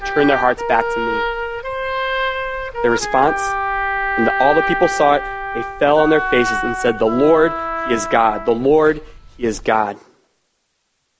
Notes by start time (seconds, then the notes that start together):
0.00 G4
0.57 A#4
1.63 C5
2.73 A#4
3.00 G#4
3.26 G4
5.95 F#4
7.05 E4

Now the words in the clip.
Turn their hearts back to me. Their response, when the, all the people saw it, they fell on their faces and said, The Lord, He is God. The Lord, He is God.